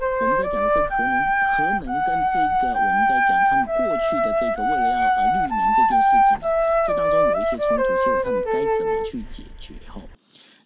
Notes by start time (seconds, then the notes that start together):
0.00 C5
0.42 D5
0.89 G5
1.86 F#5
2.74 G5
3.66 E5
4.55 F#5
5.49 A5
5.91 G5
6.42 E5
6.87 D5
7.33 E5
7.58 D5
7.78 C5
8.23 B4
8.45 A4